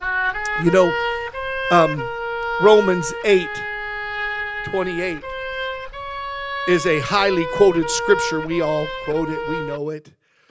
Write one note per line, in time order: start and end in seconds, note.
0.00 0.33 F#4
0.33 0.65 G#4
0.65 1.30 A#4
1.33 1.97 C5
1.97 3.25 A#4
3.25 5.21 G#4
5.22 5.87 C5
5.92 7.17 C#5
7.17 7.81 B4
7.81 8.46 A#4
8.49 9.14 C5
9.14 9.77 A#4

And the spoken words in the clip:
You know, um, Romans 8 28 is a highly quoted scripture. We all quote it, we know it.